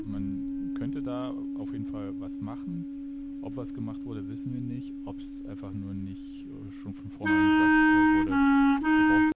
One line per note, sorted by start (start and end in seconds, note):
0.00 7.23 C#4
7.23 8.26 D#4
8.27 8.78 C#4
8.80 9.32 D#4